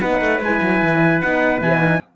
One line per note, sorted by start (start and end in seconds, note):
0.00 0.20 B3
0.00 0.41 D#4
0.00 2.00 B4
0.00 0.40 F#5
0.20 0.40 A3
0.40 0.60 G#3
0.40 1.22 E4
0.40 1.21 G#5
0.61 0.81 F#3
0.82 1.22 E3
1.21 1.61 B3
1.21 1.60 D#4
1.21 1.61 F#5
1.60 2.00 E3
1.60 1.78 E4
1.60 2.00 G#5
1.78 1.98 D#4